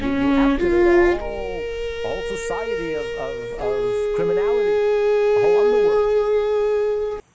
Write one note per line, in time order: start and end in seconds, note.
0.00 0.58 C#4
0.58 1.18 F4
1.19 3.59 A#4
3.59 7.19 G#4